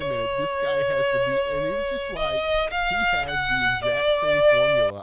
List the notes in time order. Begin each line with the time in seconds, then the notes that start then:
0.00 C#5
2.15 D#5
2.70 F5
3.27 F#5
3.82 D5